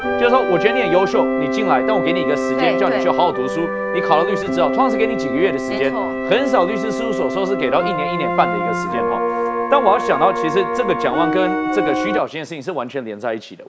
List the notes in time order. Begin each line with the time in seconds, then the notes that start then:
0.00 B3 G4 D5 G5
1.11 C4 C5 E5
3.33 G3 B4 D5
4.44 C4 C5 E5
7.77 F3 F4 F5
8.88 A#3 A#4 C#5
11.09 D#4 F#4 F#5
11.69 C5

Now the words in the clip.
就是说，我觉得你很优秀，你进来，但我给你一个时间，叫你去好好读书。你考了律师执照，通常是给你几个月的时间，很少律师事务所说是给到一年、一年半的一个时间哈。但我要想到，其实这个蒋万跟这个徐小新的事情是完全连在一起的。